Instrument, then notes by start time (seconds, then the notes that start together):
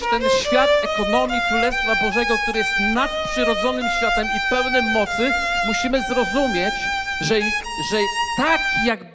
violin
0.01 A#4
0.20 C5
0.44 D5
0.85 D#5
1.28 F5
1.71 G5
2.11 G#5
2.53 G5
2.95 D#5
3.80 F5
4.22 G5
5.06 F5
5.94 G5
7.39 G#5
7.64 A#5
8.45 G5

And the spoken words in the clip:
w ten świat ekonomii Królestwa Bożego, który jest nadprzyrodzonym światem i pełnym mocy, musimy zrozumieć, że, że tak jak